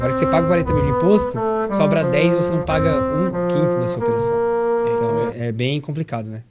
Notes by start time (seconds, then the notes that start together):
0.00 C4
0.65 B3
1.34 A3
1.68 G3
1.99 F3
2.68 C4
3.31 F3
3.99 A#3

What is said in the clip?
A hora que você paga 40 mil de imposto, sobra 10 e você não paga um quinto da sua operação. É isso Então é, é bem complicado, né?